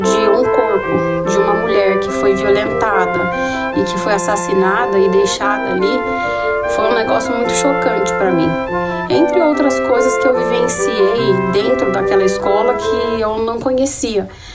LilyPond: <<
  \new Staff \with { instrumentName = "trumpet" } { \time 4/4 \tempo 4 = 145 a'4 c''2 d''4~ | d''4 e''2 f''4 | g''4 a''2.~ | a''4 g''4 f''2 |
g''4. f''2~ f''8 | g''4 a''4 g''8 f''8 e''4 | f''4 d''2 c''4 | e''4 d''4 e''4 c''4 | }
  \new Staff \with { instrumentName = "horn" } { \time 4/4 e'4 a'8 b'8 c''2 | b'4 c''2.~ | c''1~ | c''4. ais'8 a'4 d''4~ |
d''4 c''2.~ | c''2 d''4 c''4~ | c''2 b'4 g'4 | c''4 b'2 a'4 | }
  \new Staff \with { instrumentName = "trombone" } { \time 4/4 c'4 e'4 g'4 a'4 | g'2. f'4~ | f'8 e'8 f'2.~ | f'4 e'4 f'2~ |
f'4 e'4 a'2 | e'4 f'8 e'8 d'4 g'4 | f'4 a'4 g'8 f'8 e'4 | g'2 e'2 | }
  \new Staff \with { instrumentName = "tuba" } { \time 4/4 a2 e4 f4 | g4 c'4. ais8 a8 f8 | c'4 f2~ f8 g8 | a8 ais8 c'4 d'8 c'8 ais8 a8 |
ais8 g8 c'4 f2 | c'4 f4 b4 c'4 | a4 f4 g4 c4 | c'4 g4 gis4 a4 | }
>>